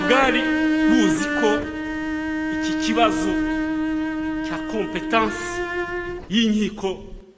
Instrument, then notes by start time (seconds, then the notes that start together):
cello
0.00 D4
0.24 D#4
1.16 D4
1.63 D#4
5.27 F4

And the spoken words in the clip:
bwari buzi ko iki kibazo cya kompetansi y'inkiko